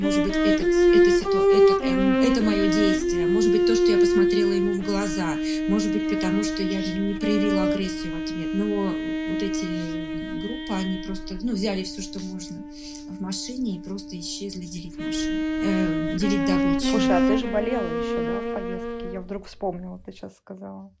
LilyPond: \new Staff \with { instrumentName = "viola" } { \time 4/4 \tempo 4 = 100 d'8 dis'8 f'4 g'4 c'4 | dis'4 f'2. | dis'1 | d'4 dis'2.~ |
dis'2. d'4~ | d'1~ | d'4 dis'2 cis'4 | c'4 ais2. | }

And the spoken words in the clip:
Может быть, этот, это, ситу... это, эм, это мое действие. Может быть, то, что я посмотрела ему в глаза. Может быть, потому что я не проявила агрессию в ответ. Но вот эти группы, они просто ну, взяли все, что можно в машине и просто исчезли делить машину, э, делить добычу. Слушай, а ты же болела еще, да, в поездке? Я вдруг вспомнила, ты сейчас сказала.